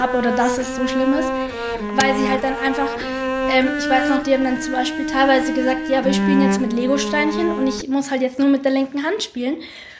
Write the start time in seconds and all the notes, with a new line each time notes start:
0.00 B3
0.61 C4
1.49 A#3
1.79 G#3
2.39 A#3
3.01 C4
3.62 D4
4.21 D#4
6.03 G3
6.59 G#3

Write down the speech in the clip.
habe oder dass es so schlimm ist, weil sie halt dann einfach, ähm, ich weiß noch, die haben dann zum Beispiel teilweise gesagt, ja, wir spielen jetzt mit Lego-Steinchen und ich muss halt jetzt nur mit der linken Hand spielen.